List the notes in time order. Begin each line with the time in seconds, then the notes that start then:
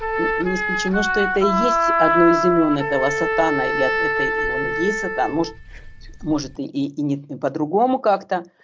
0.00 A4
0.44 G#4
0.92 F#4
1.40 E4
2.79 A4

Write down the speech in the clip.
не исключено, что это и есть одно из имен этого сатана, или это и он и есть сатан, может, может и, и, и по-другому как-то.